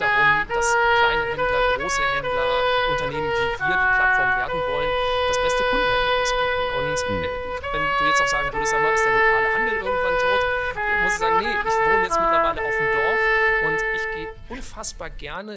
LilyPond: \new Staff \with { instrumentName = "oboe" } { \time 4/4 \tempo 4 = 134 gis'4 ais'2 b'4 | cis''4 b'2 ais'4 | fis'2 b'2~ | b'1~ |
b'4 cis''2 a'4~ | a'2 b'2 | gis'4 a'8 gis'8 a'4 e'4 | a'1 | }